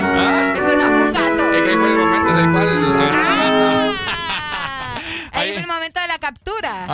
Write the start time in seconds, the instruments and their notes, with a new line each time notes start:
0.00 double bass F#3, clarinet C#4, trumpet A#4 F#5
0.28 trumpet E5
0.54 trumpet F#4 D5
0.60 double bass B3, clarinet D4
0.86 double bass A3
1.13 double bass G#3, clarinet E4, trumpet B4 E5
1.38 trumpet D5
1.68 double bass A3, trumpet C#5
1.95 trumpet A4
2.24 double bass E3, trumpet B4
2.54 trumpet G#4
2.72 clarinet D4
2.81 double bass F#3, clarinet C#4, trumpet A4
3.07 clarinet D#4, trumpet F#4
3.24 clarinet C#4, trumpet E4
3.37 double bass G#3, clarinet C4, trumpet D#4 G#4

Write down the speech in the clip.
¿Ah? Eso no fue un gato. Es que ahí fue el momento en el cual agarré la gata. Ahí ahí- fue el momento de la captura.